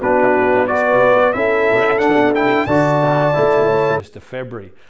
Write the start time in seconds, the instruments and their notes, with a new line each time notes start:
0.00 tuba B3, trombone D4, horn F#4, trumpet B4
0.67 trombone F#4, horn B4, trumpet D5
1.32 tuba C#4, trombone E4, horn A4, trumpet E5
1.98 tuba D4, trombone D4, trumpet F#5
2.34 trombone E4, trumpet G5
2.66 tuba D3, trombone F#4, horn D5, trumpet A5
3.33 tuba A3, trombone E4
3.66 horn C#5